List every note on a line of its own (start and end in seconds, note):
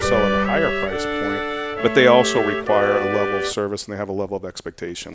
0.00 0.89 G3
0.00 0.88 G4
0.00 0.45 B4
0.00 0.44 D5
0.44 0.89 C#5
0.44 0.87 E5
0.87 1.77 D4
0.87 2.20 A4
0.87 1.76 D5
0.87 1.75 F#5
1.76 2.65 A3
1.76 2.65 C#5
1.76 2.64 E5
2.20 2.64 G4
2.64 3.53 B3
2.64 3.08 F#4
2.64 3.53 B4
2.64 3.53 D5
3.08 3.52 G4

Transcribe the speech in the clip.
seller of a higher price point. But they also require a level of service and they have a level of expectation.